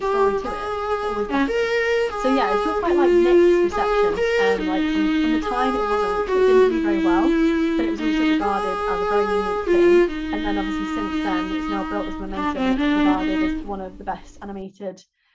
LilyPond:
\new Staff \with { instrumentName = "viola" } { \time 4/4 \tempo 4 = 141 g'4 gis'2 cis'8 ais'8~ | ais'4 gis'4.~ gis'16 f'4~ f'16~ | f'8. gis'4 ais'4 dis'4~ dis'16~ | dis'8. gis'2 fis'4 e'16~ |
e'2~ e'8. dis'4 gis'16~ | gis'2~ gis'8. f'4 dis'16~ | dis'1~ | dis'4 d'8 c'8 d'4 dis'4 | }